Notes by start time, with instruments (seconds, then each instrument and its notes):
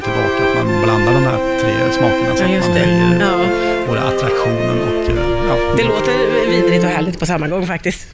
0.00 cello E4, viola G4, violin C5 G5
0.65 viola F4, cello F4, violin A5
1.28 cello C4, viola E4, violin G5
2.57 cello F3, viola F4, violin A5
3.22 cello A3, violin F5
3.87 cello C4, viola G4, violin D#5
4.19 cello A#3
4.51 cello A3, viola F4
5.14 cello A#3, violin A#4 D5
5.80 cello D#3, viola G4, violin C5
6.45 cello F3, viola F4, violin A4
6.76 viola D#4